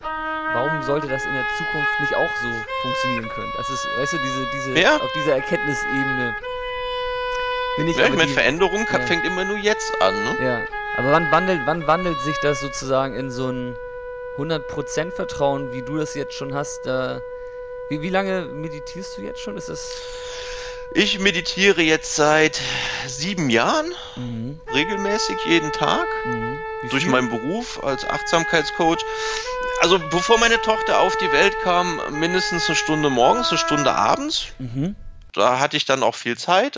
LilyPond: \new Staff \with { instrumentName = "oboe" } { \time 4/4 \tempo 4 = 56 dis'4 gis'4. c''8 cis''4~ | cis''8 c''8 gis'4 b'2 | gis'4 a'4 gis'4 cis''4 | b'1~ |
b'1~ | b'2. a'4~ | a'2 gis'4 a'8 b'8 | cis''8 a'4. gis'4 e'4 | }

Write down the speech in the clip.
Warum sollte das in der Zukunft nicht auch so funktionieren können? Das ist, weißt du, diese, diese, Ja. auf dieser Erkenntnisebene bin ich ja ich meine, die- Veränderung ja. fängt immer nur jetzt an. Ne? ja, aber wann wandelt, wann wandelt sich das sozusagen in so ein 100% Vertrauen, wie du das jetzt schon hast? Da, wie, wie lange meditierst du jetzt schon? Ist das Ich meditiere jetzt seit sieben Jahren, regelmäßig jeden Tag. mhm. durch meinen Beruf als Achtsamkeitscoach. Also bevor meine Tochter auf die Welt kam, mindestens eine Stunde morgens, eine Stunde abends. Mhm. Da hatte ich dann auch viel Zeit.